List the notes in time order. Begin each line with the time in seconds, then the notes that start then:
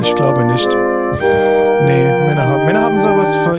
0.00 A#3 D4 F4 D5
0.57 G#3 C4
1.18 G3 A#3 D#4 G5
1.77 F3 F4
2.34 D#3 D#4 G4
2.95 D4